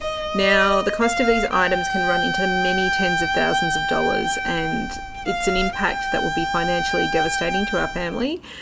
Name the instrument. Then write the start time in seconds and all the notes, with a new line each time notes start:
violin
0.00 D#5
1.00 F5
1.50 G5
5.25 F5
5.72 G5